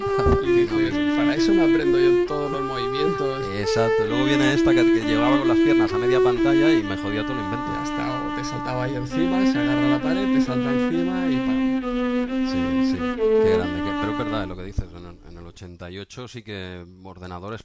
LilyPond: \new Staff \with { instrumentName = "viola" } { \time 4/4 \tempo 4 = 132 g'4 f'8 e'8 d'4 e'4 | f'4 g'2. | a'4 d'4 e'4 d'4 | e'4 fis'4 e'4 d'4~ |
d'1 | c'4 d'4 c'4 b4 | c'2 b4 c'4~ | c'8 b8 a4 d'2 | }